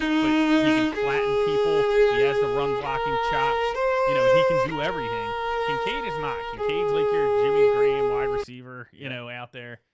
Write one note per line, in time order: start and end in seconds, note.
0.00 0.93 D#4
0.94 2.82 G#4
2.85 3.74 A#4
3.74 4.68 C5
4.70 6.57 A#4
6.57 8.44 G#4